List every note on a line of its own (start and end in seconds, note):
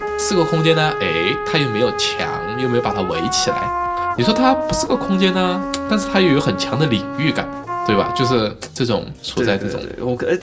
0.00 3.13 G#4
3.13 3.47 F#4
3.47 4.17 F4
4.18 4.87 D#4
4.90 7.66 C#4
7.66 8.36 F4